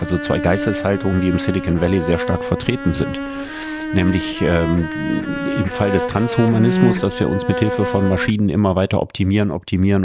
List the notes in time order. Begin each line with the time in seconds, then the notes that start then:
0.00 D4
0.89 C#4
1.76 B3
2.63 C#4
3.47 D#4
4.34 E4
4.80 D#4
5.23 C#4
5.68 B3
6.11 A#3
6.51 F#3
6.98 B3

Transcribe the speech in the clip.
also zwei Geisteshaltungen, die im Silicon Valley sehr stark vertreten sind nämlich ähm, im Fall des Transhumanismus, dass wir uns mit Hilfe von Maschinen immer weiter optimieren, optimieren